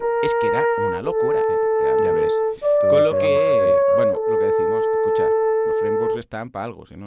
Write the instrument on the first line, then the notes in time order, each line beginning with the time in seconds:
horn
0.00 A#4
1.03 A4
2.61 D5
3.11 C#5
4.14 A4